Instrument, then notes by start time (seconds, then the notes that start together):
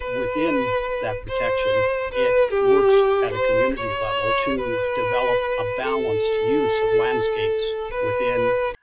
violin
0.00 B4
1.28 C5
2.11 B4
2.50 G4
3.30 C5
3.76 C#5
4.57 B4
5.83 A4
7.91 B4